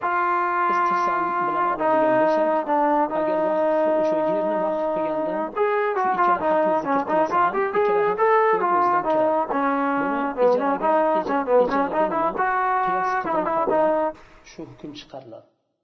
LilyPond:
\new Staff \with { instrumentName = "trombone" } { \time 4/4 \tempo 4 = 136 f'1 | dis'2 d'4 dis'4~ | dis'1~ | dis'8 gis'4 fis'8 f'8 dis'4 cis'8 |
dis'8 f'8 g'8 gis'4 a'4 f'8~ | f'8 dis'4 cis'2 b8 | cis'8 dis'4 cis'8 b8 cis'8 dis'8 e'8 | fis'2 e'16 dis'16 e'8 dis'4 | }